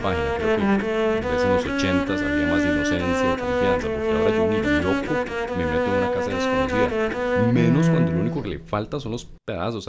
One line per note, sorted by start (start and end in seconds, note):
0.00 0.40 A#3
0.40 0.58 A3
0.58 0.79 G3
0.81 1.22 A3
1.22 1.64 B3
1.66 2.07 C#4
2.07 3.00 D4
3.00 3.38 C4
3.38 3.80 B3
3.81 4.64 A3
4.64 4.82 D4
4.82 5.03 C#4
5.06 5.26 B3
5.27 5.48 A#3
5.48 6.31 B3
6.31 6.70 C4
6.70 6.90 B3
6.90 7.10 A3
7.12 7.54 B3
7.54 8.37 E3